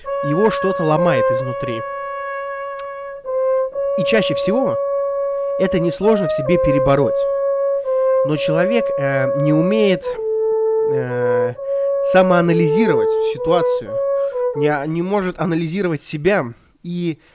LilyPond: \new Staff \with { instrumentName = "horn" } { \time 4/4 \tempo 4 = 130 cis''2 c''4 cis''4~ | cis''2. c''4 | cis''1~ | cis''4 dis''4 c''4 cis''4~ |
cis''4 c''4 cis''2~ | cis''4.~ cis''16 b'16 a'2 | b'4 cis''2 a'4~ | a'4 b'4 cis''4 b'8 a'8 | }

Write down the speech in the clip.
его что-то ломает изнутри. И чаще всего это несложно в себе перебороть. Но человек э, не умеет э, самоанализировать ситуацию, не, не может анализировать себя и